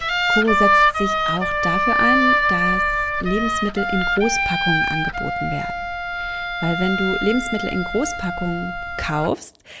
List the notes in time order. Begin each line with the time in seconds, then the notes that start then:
0.00 F5
0.46 D5
0.93 D#5
1.40 D5
3.24 D#5
3.75 F5
4.19 G5
5.13 F5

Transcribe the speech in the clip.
Coro setzt sich auch dafür ein, dass Lebensmittel in Großpackungen angeboten werden. Weil wenn du Lebensmittel in Großpackungen kaufst,